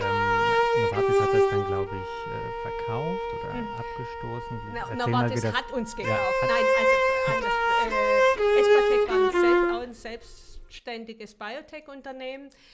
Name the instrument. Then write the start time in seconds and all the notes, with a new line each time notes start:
violin
0.00 A#4
0.94 G4
1.85 A#4
6.03 C5
7.41 A#4
7.90 C5
8.37 G#4
9.10 F#4
9.33 F4